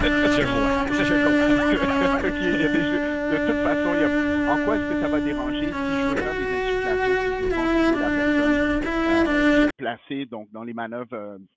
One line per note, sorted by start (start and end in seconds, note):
0.00 0.41 D4
0.44 0.88 C#4
0.88 1.76 D4
1.76 2.20 C#4
2.20 5.72 D4
5.72 6.16 C#4
6.19 7.51 F#4
7.51 7.93 E4
7.93 8.81 D4
8.84 9.25 E4
9.25 9.69 D4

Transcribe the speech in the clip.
Je vois, je comprends. de toute façon, il y a, en quoi est-ce que ça va déranger si je veux faire des insufflations, si je veux ventiler la personne? je vais placer donc dans les manœuvres